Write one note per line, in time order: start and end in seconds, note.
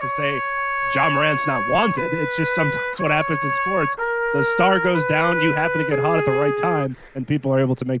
0.00 1.96 C#5
1.96 2.95 B4
2.97 3.96 C#5
3.97 4.93 A#4
4.93 5.91 B4
5.91 6.89 G#4